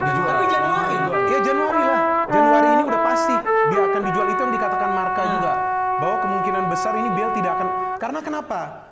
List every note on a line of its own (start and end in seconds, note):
0.00 1.12 F#4
1.12 1.69 G4
1.71 2.28 E4
2.29 2.86 D4
2.87 3.44 E4
3.45 3.72 A4
3.72 4.01 G4
4.02 8.00 F#4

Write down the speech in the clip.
Dijual. Tapi Januari. Iya Januari lah. Januari ini udah pasti dia akan dijual itu yang dikatakan Marka Nah. juga bahwa kemungkinan besar ini Bale tidak akan karena kenapa?